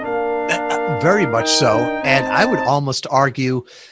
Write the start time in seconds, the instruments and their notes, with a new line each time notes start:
0.00 tuba A#3, trombone D4, horn A#4, trumpet F5
1.35 tuba D#4, trombone D#4, trumpet G5
1.71 tuba D4
2.01 tuba C4, horn C5, trumpet A5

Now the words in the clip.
Uh, very much so. And i would almost argue